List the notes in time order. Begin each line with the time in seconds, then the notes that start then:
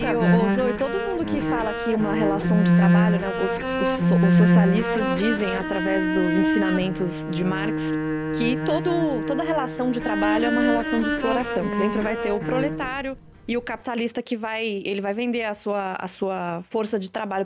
0.00 D#3
0.20 F3
0.39 G3
0.60 G#3
0.81 A#3
1.21 G#2
1.40 D#3
1.61 A#3
1.98 D#3
2.43 F3
3.20 A#3
3.61 C4
3.99 F3
4.79 A#3
4.98 C4
5.20 D4
5.39 A#3
5.60 D#4
6.81 D#3
10.01 D#4
10.41 D4
10.81 D#4
11.01 D4
11.20 C4
11.41 A#3
11.60 G#3
12.03 A#3
12.41 D#3